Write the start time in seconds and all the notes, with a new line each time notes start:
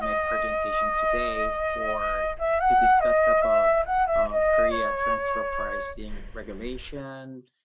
0.00 D#5
2.38 E5
2.59 F#5
3.00 D#5
3.41 E5
3.85 F#5
4.06 E5
4.31 D#5
4.70 C#5